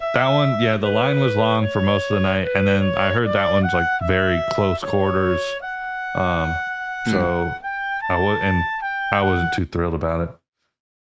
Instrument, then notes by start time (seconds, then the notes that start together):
clarinet
0.00 E5
0.82 B4
1.60 C#5
2.42 B4
2.79 C#5
3.24 D5
3.62 F#5
4.00 E5
4.82 C#5
5.60 F#5
7.61 G5
8.01 A5
8.81 G5
9.21 F#5